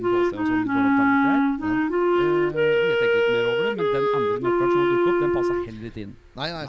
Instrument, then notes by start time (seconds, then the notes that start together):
clarinet
0.00 F4
0.33 D#4
0.64 C#4
1.58 D#4
1.89 F4
2.53 A#4
3.76 G#4
4.41 F4